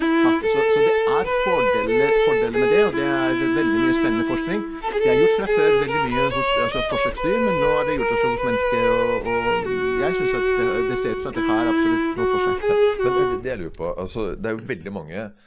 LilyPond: \new Staff \with { instrumentName = "violin" } { \time 4/4 \tempo 4 = 143 e'4 a'2 b'4~ | b'8 a'4. gis'4 e'4~ | e'2.~ e'8 a'16 gis'16 | a'4 gis'4 ais'8 b'8 cis''4 |
dis''8 cis''8 b'2 ais'4 | b'2 ais'4 fis'4~ | fis'2. e'4~ | e'4 fis'4 gis'4 fis'4 | }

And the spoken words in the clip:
faste. Så, så det er fordeler, fordeler med det, og det er veldig mye spennende forskning. Det er gjort fra før veldig mye hos altså forsøksdyr, men nå er det gjort også hos mennesker, og, og jeg syns at det, det ser ut som at det har absolutt noe for seg. Ja. Men det, det jeg lurer på, altså, det er jo veldig mange